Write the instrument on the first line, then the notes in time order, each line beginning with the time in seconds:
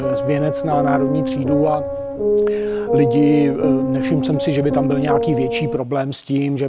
tuba
0.00 C#4
0.71 C4
1.45 C#4
2.17 G#3
2.87 A#3
3.60 C4
4.32 C#4
4.69 C4
5.06 A#3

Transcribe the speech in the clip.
věnec na národní třídu a lidi, eh, nevšiml jsem si, že by tam byl nějaký větší problém s tím, že